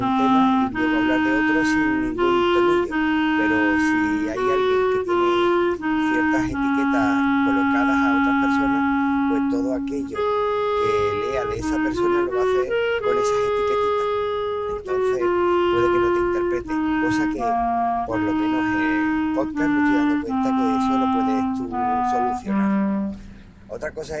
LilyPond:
\new Staff \with { instrumentName = "clarinet" } { \time 4/4 \tempo 4 = 83 c'4 dis'2 f'4 | dis'2 fis'4 f'4 | dis'4 cis'2.~ | cis'2 gis'2 |
dis'8 f'8 fis'8 ais'8 gis'2~ | gis'8 fis'8 f'2 dis'4 | ais4 dis'2 d'4 | c'2 b4 g4 | }